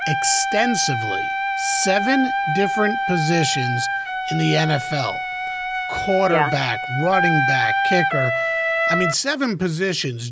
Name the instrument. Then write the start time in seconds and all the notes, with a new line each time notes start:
trumpet
0.00 G5
4.05 F#5
7.11 G5
8.11 E5